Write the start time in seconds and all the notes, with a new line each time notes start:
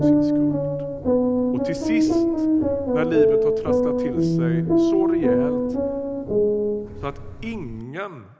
0.00 D4
0.50 C#4
1.05 B3
1.57 C#4
1.81 D#4
2.10 E4
2.33 D#4
2.61 C#4
2.86 B3
3.12 A3
3.66 B3
4.13 E3
4.69 E4
5.22 B3
5.74 C#4
6.29 G#3